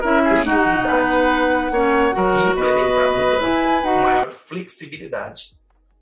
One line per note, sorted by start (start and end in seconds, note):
0.00 0.45 C#4
0.00 0.44 E4
0.00 0.21 A#4
0.00 0.45 E5
0.24 0.45 G#4
0.45 0.87 D#4
0.45 1.72 D#4
0.45 0.87 F#4
0.45 2.55 F#5
0.87 1.71 B3
0.87 1.71 B4
1.71 2.13 A#3
1.71 2.11 C#4
1.71 2.15 C#5
2.11 2.55 F#3
2.11 3.38 F#4
2.11 2.55 A#4
2.55 3.39 B3
2.55 4.23 B4
2.55 3.40 D#5
3.40 3.82 E4
3.40 3.83 G#5
3.83 4.23 D#4
3.83 4.23 F#4
3.83 4.23 F#5